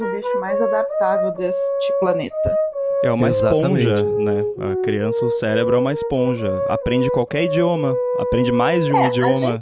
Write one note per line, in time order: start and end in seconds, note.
0.00 0.22 A#4
0.22 0.45 B4
0.46 0.89 C#5
0.89 1.34 D#5
1.35 2.26 C#5
2.30 2.72 D#5
2.72 3.17 C#5
3.18 3.63 C5
3.65 4.55 G#4
4.55 4.98 F#4
4.98 5.44 A#4
5.44 5.89 B4
5.89 6.12 A#4
6.16 6.36 B4
6.36 6.81 C#5
6.81 7.27 B4
7.27 7.71 C#5
7.71 9.53 B4